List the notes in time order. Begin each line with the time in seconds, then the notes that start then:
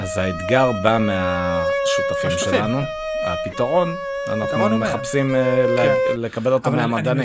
0.00 D#5
0.87 C#5
2.62 D#5
3.53 C#5
5.29 C5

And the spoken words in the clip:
אז האתגר בא מהשותפים שלנו, כן. הפתרון, אנחנו. מחפשים לה- כן. לקבל אותו אבל אני, מהמדענים.